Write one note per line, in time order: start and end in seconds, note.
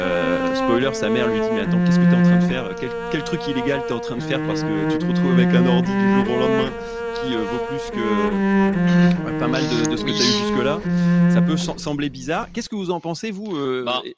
0.00 0.81 C4
0.81 1.64 A3
1.65 2.48 F3
2.52 4.17 A#3
4.17 5.00 D#3
5.00 5.83 F3
5.85 6.25 G3
6.25 6.67 A3
6.68 7.92 A#3
7.92 8.32 G#3
8.32 8.73 G3
8.74 9.16 F3
9.16 9.97 D#3
9.97 10.80 G#3
10.84 11.67 F3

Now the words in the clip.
spoiler, sa mère lui dit mais attends, qu'est-ce que tu es en train de faire? Quel, quel truc illégal t'es en train de faire parce mm. que tu te retrouves avec un ordi du jour au lendemain qui vaut plus que pas mal de, de ce que tu as eu jusque là ça peut sembler bizarre. Qu'est-ce que vous en pensez, vous euh, bah,